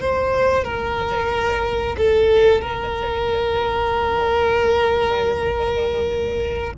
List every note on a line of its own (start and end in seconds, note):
0.00 0.64 C5
0.64 1.96 A#4
1.97 2.61 A4
2.61 6.73 A#4